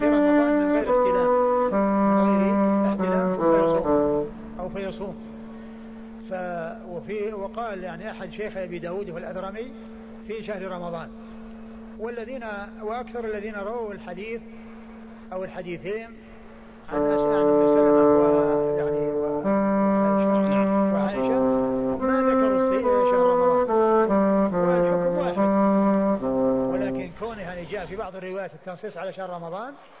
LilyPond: \new Staff \with { instrumentName = "bassoon" } { \time 4/4 \tempo 4 = 71 d'4 b4 g4. fis8 | e8 d8 a2.~ | a1~ | a1~ |
a1 | d2. g4~ | g4 c4 c'4 b4 | a8 g8 f4 g4 c4 | }